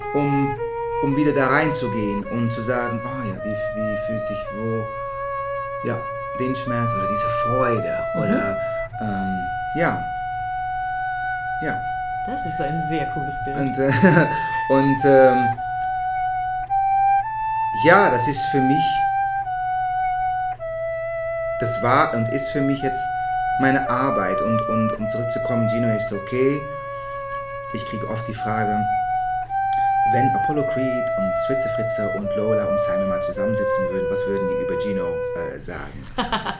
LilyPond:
\new Staff \with { instrumentName = "flute" } { \time 4/4 \tempo 4 = 54 gis'8 ais'8 b'4 cis''4 dis''4 | cis''2 d''4 e''4 | fis''1~ | fis''8 a''4 g''8 fis''4 g''8 a''8~ |
a''8 g''4 fis''4 e''4.~ | e''8 fis''4 d''4 e''4 cis''8~ | cis''4. fis''4 g''4 e''8~ | e''4 d''4 c''8 b'4. | }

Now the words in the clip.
um, um wieder da reinzugehen und zu sagen, oh ja, wie, wie fühlt sich wo, ja, den Schmerz oder diese Freude mhm. oder, ähm, ja, ja. Das ist ein sehr cooles Bild. Und, äh, und ähm, ja, das ist für mich, das war und ist für mich jetzt meine Arbeit. Und, und um zurückzukommen, Gino ist okay. Ich kriege oft die Frage, wenn Apollo Creed und Fritze Fritze und Lola und Simon mal zusammensitzen würden, was würden die über Gino äh, sagen?